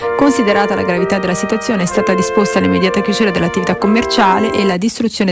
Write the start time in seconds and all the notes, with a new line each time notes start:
0.00 A#3 F4 A#4 D5
0.47 A3
0.93 G3 G4 D#5
1.86 F4 C5
1.93 A3
2.84 A#3 D5
3.33 A#4
3.55 A4
3.80 E4 G4 C5
4.29 C4
4.52 A#3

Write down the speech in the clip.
Considerata la gravità della situazione è stata disposta l'immediata chiusura dell'attività commerciale e la distruzione